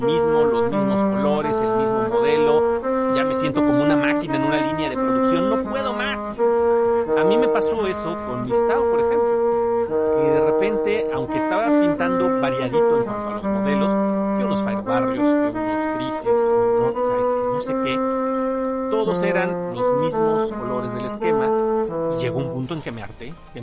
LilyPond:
\new Staff \with { instrumentName = "bassoon" } { \time 4/4 \tempo 4 = 85 ais4 g4 a4 ais4 | c'4 d'4 dis'4 c'4 | gis4 ais4 dis4 gis4 | ais2 dis2 |
dis'8 d'8 c'4 ais8 gis8 g4~ | g4 c'8 d'8 dis'4 ais4 | b4 c'2 f4 | b8 a8 gis4 a4 e4 | }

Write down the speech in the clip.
mismo, los mismos colores, el mismo modelo, ya me siento como una máquina en una línea de producción, no puedo más. A mí me pasó eso con mis Tau, por ejemplo, que de repente, aunque estaba pintando variadito en cuanto a los modelos, que unos Fire Warriors, que unos Crisis, que un Broadside, que no sé qué, todos eran los mismos colores del esquema, y llegó un punto en que me harté, que